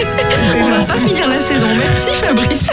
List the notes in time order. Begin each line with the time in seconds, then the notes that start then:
0.00 B3 G#4 E5 G#5
0.43 E4 D#5
0.84 A3 F#4 C#5 F#5
1.73 B3 D#5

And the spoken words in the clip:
On va pas finir la saison. Merci Fabrice.